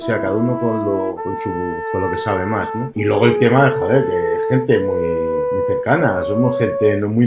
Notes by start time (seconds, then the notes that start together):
0.00 E4
1.16 A4
2.95 G#4
3.50 A4
4.70 B4
5.90 C#5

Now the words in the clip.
sea, cada uno con lo, con su, con lo que sabe más, ¿no? Y luego el tema de, joder, que es gente muy, cercana. Somos gente muy